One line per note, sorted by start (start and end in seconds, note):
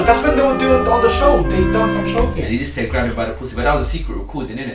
0.00 0.24 G#3
0.00 0.97 C4
0.00 0.23 C5
0.00 0.25 F5
0.23 0.50 G3
0.23 0.46 A#4
0.23 0.49 D#5
0.46 0.98 F3
0.46 0.94 G#4
0.46 1.42 D5
0.96 1.42 G3
0.96 1.43 B3
0.96 1.20 G4
1.21 1.45 F4
1.42 2.37 C3
1.42 2.38 G3
1.42 2.40 E4
1.42 2.38 C5